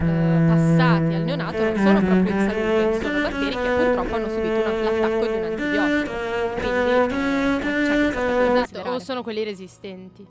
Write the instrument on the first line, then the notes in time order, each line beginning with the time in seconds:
cello
0.00 E3
1.52 A3
1.75 G3
2.01 F#3
2.29 G3
2.50 A3
3.04 D4
3.31 C#4
3.52 B3
4.08 A3
5.58 D4
6.06 A#3
6.62 B3
7.10 C#4
7.62 D4
8.13 B3